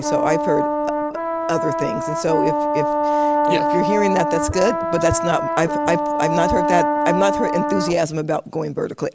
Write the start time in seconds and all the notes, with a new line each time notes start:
0.00 D4
1.13 E4
2.26 D4
4.51 E4
5.66 D4